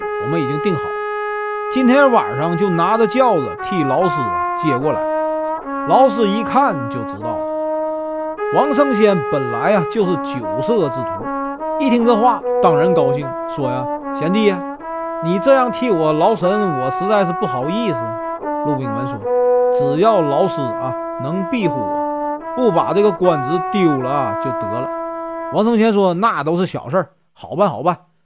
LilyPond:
\new Staff \with { instrumentName = "trombone" } { \time 4/4 \tempo 4 = 75 gis'1~ | gis'8 fis'8 f'4 dis'4 cis'4~ | cis'4 dis'4. gis'4.~ | gis'8 cis'8 dis'8 e'8 cis'8 dis'8 cis'8 b8~ |
b8 e'8 d'8 cis'4 e'4.~ | e'8 fis'4. e'4 d'8 cis'8 | b4 e'2 d'4 | e'4 fis'4 e'2 | }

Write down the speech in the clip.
我们已经定好了。今天晚上就拿着轿子替老师啊接过来。老师一看就知道了，王胜先本来啊就是酒色之徒。”一听这话，当然高兴，说呀：“贤弟呀，你这样替我劳神，我实在是不好意思。”陆炳文说：“只要老师啊能庇护我，不把这个官职丢了啊就得了。”王胜贤说：“那都是小事儿，好办好办。